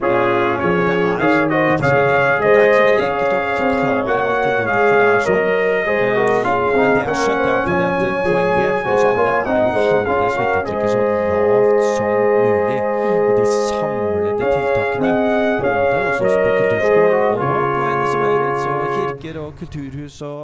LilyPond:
<<
  \new Staff \with { instrumentName = "trumpet" } { \time 4/4 \tempo 4 = 100 gis'4 cis''4 f''8 dis''8 f''4 | dis''4 f''4.~ f''16 fis''4 f''16~ | f''8. dis''2 f''4 fis''16~ | fis''8. gis''2. fis''16~ |
fis''8. f''4 dis''2~ dis''16~ | dis''1 | f''4 fis''4 f''4 dis''4~ | dis''4 cis''2. | }
  \new Staff \with { instrumentName = "horn" } { \time 4/4 f'4 gis'4 cis''8 c''8 cis''4 | c''4 cis''2.~ | cis''4.~ cis''16 c''8 ais'8 gis'4 ais'16~ | ais'16 c''8 cis''2 c''8 cis''8 dis''16~ |
dis''16 c''8 gis'8 ais'8 c''2~ c''16~ | c''1 | cis''4 dis''4 cis''2 | c''4 gis'2. | }
  \new Staff \with { instrumentName = "trombone" } { \time 4/4 cis'2 gis'8 fis'8 gis'4~ | gis'2~ gis'8. fis'4 gis'16~ | gis'8. ais'4 gis'8 fis'8 f'8 dis'8 cis'16~ | cis'4.~ cis'16 gis'4 fis'8 f'8 dis'16~ |
dis'8. f'8 fis'8 gis'2~ gis'16~ | gis'1~ | gis'2. ais'4 | gis'8 fis'8 f'2. | }
  \new Staff \with { instrumentName = "tuba" } { \time 4/4 cis'4 f4 dis4 cis4 | gis4 cis'4 c'8. ais4 gis16~ | gis8. fis4 gis4 cis'8 c'8 ais16~ | ais8. f8 fis8 f8 fis8 gis8 ais8 c'16~ |
c'16 gis8 cis'4 gis2~ gis16~ | gis1 | cis'4 c'4 cis'4 fis4 | gis4 cis2. | }
>>